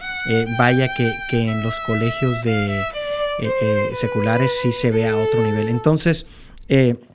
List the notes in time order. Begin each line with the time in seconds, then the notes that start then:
0.00 F#5
0.45 G5
1.46 E5
2.45 F5
2.68 E5
2.93 D5
3.43 C5
3.91 B4
4.91 A4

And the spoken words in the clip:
eh, vaya que, en los colegios de, seculares sí se ve a otro nivel. Entonces,